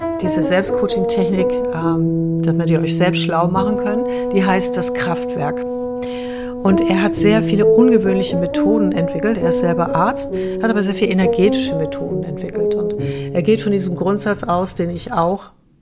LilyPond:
\new Staff \with { instrumentName = "tuba" } { \time 4/4 \tempo 4 = 134 e'8 dis'8 cis'8 b8 ais4 b4 | e1 | b1~ | b2. e'4 |
e4 a4 b8 cis'8 d'4 | cis'4 b4 cis'4 fis4~ | fis4 ais8 c'8 cis'4 fis4 | gis4 cis2. | }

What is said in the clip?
diese Selbstcoaching-Technik, ähm, damit ihr euch selbst schlau machen könnt, die heißt das Kraftwerk. Und er hat sehr viele ungewöhnliche Methoden entwickelt. Er ist selber Arzt, hat aber sehr viele energetische Methoden entwickelt. Und er geht von diesem Grundsatz aus, den ich auch